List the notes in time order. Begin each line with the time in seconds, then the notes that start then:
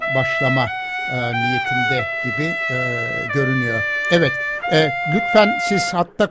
0.00 E5
0.66 F#5
1.32 G5
1.65 F#5
1.98 E5
3.28 D5
4.62 F5